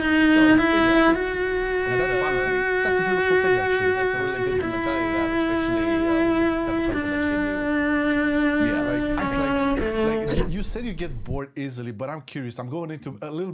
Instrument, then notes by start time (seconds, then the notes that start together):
cello
0.00 D#4
0.58 E4
1.14 F#4
4.61 E4
6.93 D4
9.19 C#4
9.79 A3